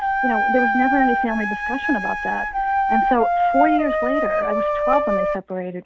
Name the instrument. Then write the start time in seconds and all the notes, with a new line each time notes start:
flute
0.00 G5
1.25 G#5
2.52 G5
3.17 F5
3.78 D#5
4.41 D5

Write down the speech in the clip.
You know, there was never any family discussion about that. And so four years later, I was 12 when they separated.